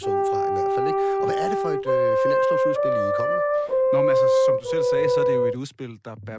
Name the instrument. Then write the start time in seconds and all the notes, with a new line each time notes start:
horn
0.01 G4
1.85 C5
2.75 D5
3.69 C5
4.64 B4